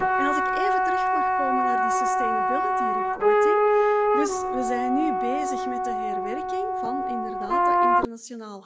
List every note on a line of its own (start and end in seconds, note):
0.00 3.19 F#4
3.21 4.28 G#4
4.28 7.49 F#4
7.49 8.03 F4